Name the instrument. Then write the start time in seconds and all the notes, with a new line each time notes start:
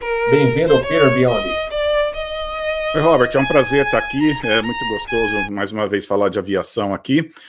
violin
0.01 A#4
0.67 C5
0.82 C#5
1.27 D#5
1.70 D5
2.13 D#5
3.36 G#5
4.19 A#5
4.43 G#5
4.63 A#5
5.07 G#5